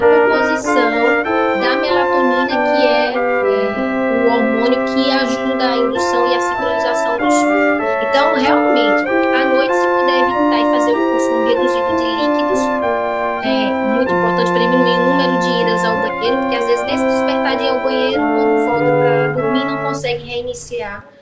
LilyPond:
<<
  \new Staff \with { instrumentName = "trumpet" } { \time 4/4 \tempo 4 = 96 ais'4 f''4 g''4 a''4 | g''4 f''8 e''2~ e''8~ | e''4. a''2 f''8~ | f''8 e''4 f''4 g''4 a''8~ |
a''8 ais''2 a''4.~ | a''8 g''2 a''4.~ | a''4.~ a''16 f''16 g''2~ | g''4 f''2 e''4 | }
  \new Staff \with { instrumentName = "horn" } { \time 4/4 ais'4 a'8 d''8 c''2 | d''4 b'4 c''2~ | c''2~ c''8 e''4 d''8~ | d''8 cis''4 d''4 c''4.~ |
c''8 d''4 c''2 d''8~ | d''4. c''2~ c''8~ | c''2 cis''8. d''16 c''4 | ais'8 a'4. gis'4 a'4 | }
  \new Staff \with { instrumentName = "trombone" } { \time 4/4 d'8 dis'8 f'8 ais'8 a'8 g'8 f'4 | d'4 g'2.~ | g'4. f'4 e'4 f'8 | g'8 a'2 g'4 f'8~ |
f'4. g'4 f'4.~ | f'4. e'4 f'4.~ | f'2. e'4~ | e'4 a4 b4 cis'4 | }
  \new Staff \with { instrumentName = "tuba" } { \time 4/4 ais8 c'8 d'4 e'4 f'4 | b4. g8 c'2~ | c'4. f'4 cis'4 d'8~ | d'8 a4 d'4 e'4 f'8~ |
f'8 d'4 e'4 f'8 e'8 d'8 | c'8 ais4 c'4 f4.~ | f4. cis'8 c'8 ais8 c'4 | cis'4 d'4 d4 a4 | }
>>